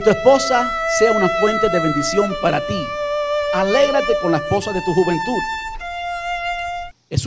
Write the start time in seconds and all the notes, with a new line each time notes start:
0.00 E5
2.29 D5
4.60 A5
5.80 F5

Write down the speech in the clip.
tu esposa sea una fuente de bendición para ti. Alégrate con la esposa de tu juventud. Es